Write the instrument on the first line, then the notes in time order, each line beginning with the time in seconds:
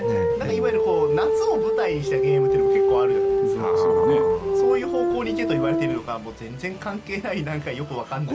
horn
0.00 A#4
0.45 A4
2.03 G4
3.60 A4
4.41 G4
4.80 F4
5.23 E4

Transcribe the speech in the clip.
ねなんかいわゆるこう夏を舞台にしたゲームっていうのも結構あるじゃないですか。そうそうね。そういう方向に行けと言われているのかもう全然関係ないなんかよくわかんない。